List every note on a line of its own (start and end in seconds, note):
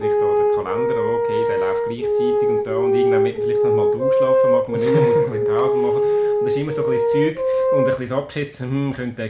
0.00 0.65 G#4
0.66 1.98 A#4
1.98 2.65 G#4
2.65 3.32 G4
3.34 3.98 G#4
3.98 4.65 C5
4.68 5.29 A#4
5.29 6.63 G#4
6.66 7.33 A#4
7.35 7.98 C5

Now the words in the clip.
sich da den Kalender, okay, der läuft gleichzeitig und da. Und irgendwann vielleicht noch mal ausschlafen, mag man nicht mehr, muss man ein Pause machen. Und das ist immer so ein bisschen Zeug und ein bisschen Abschätzen, hm, könnte der